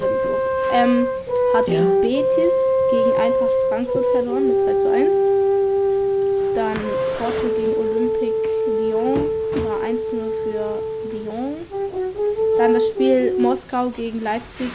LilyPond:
\new Staff \with { instrumentName = "horn" } { \time 4/4 \tempo 4 = 141 c''2. b'4 | g'4 c''2.~ | c''4 b'4 g'2~ | g'1 |
c''4 a'2.~ | a'1~ | a'2.~ a'8 g'8 | fis'8 gis'8 a'4. g'8 fis'4 | }